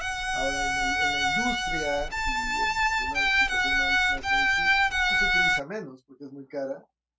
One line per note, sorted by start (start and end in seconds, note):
0.00 2.09 F#5
2.11 3.14 A5
3.14 3.48 G5
3.48 4.17 F#5
4.23 4.90 G5
4.90 5.60 F#5